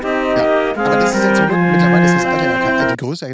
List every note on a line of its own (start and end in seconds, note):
0.00 0.39 C4
0.00 0.73 D#4
0.00 0.75 G4
0.00 0.75 D#5
0.39 0.75 A#3
0.75 1.11 G#3
0.75 1.47 C4
0.75 1.13 G#4
0.75 1.12 F5
1.13 1.48 G3
1.13 1.49 A#4
1.13 1.51 G5
1.47 2.21 F3
1.47 2.57 F4
1.47 2.77 C5
1.47 2.24 G#5
2.21 2.94 C4
2.21 2.95 G5
2.59 2.95 E4
2.79 2.95 A#4